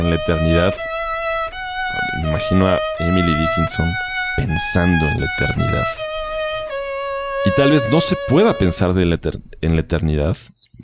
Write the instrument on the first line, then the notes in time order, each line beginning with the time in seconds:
violin
0.00 D#5
0.76 E5
1.51 F#5
2.23 D#5
2.97 E5
3.70 F#5
4.48 G#5
5.18 F#5
5.58 E5
5.96 D#5
6.69 C#5